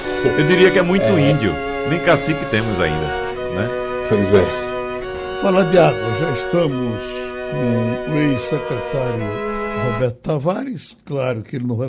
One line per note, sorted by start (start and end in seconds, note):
0.00 0.86 D4
0.00 0.85 F#4
0.00 0.86 B4
0.00 0.83 F#5
0.85 2.52 C#4
0.85 2.51 G#4
0.85 3.34 C#5
0.85 2.53 F5
2.54 3.35 A#3
2.54 9.19 F#4
2.54 3.35 F#5
3.34 5.02 B3
3.34 5.00 B4
3.34 5.02 D#5
5.02 6.69 A#3
5.02 6.68 C#5
5.02 6.68 F#5
6.69 8.35 B3
6.69 10.02 B4
6.69 9.19 D#5
8.37 9.19 A#3
9.19 10.02 G#3
9.19 10.02 G#4
9.19 10.02 E5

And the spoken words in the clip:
eu diria que é muito é... índio, nem cacique temos ainda, né? Pois é. Falar de água, já estamos com o ex-secretário Roberto Tavares, claro que ele não vai